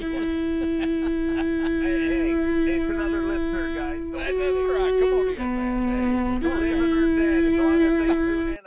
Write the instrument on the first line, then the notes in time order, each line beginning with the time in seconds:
viola
0.00 E4
4.26 F#4
5.37 B3
6.41 E4